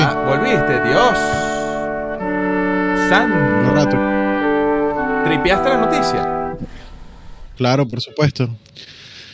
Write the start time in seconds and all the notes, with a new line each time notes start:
0.00 D3 A3 F#4 D5
2.18 F#3 D4 A4
3.28 G3 B4
3.84 G4
4.39 D3 A4
4.95 C4 F#4
5.46 E3 B3 E4 G4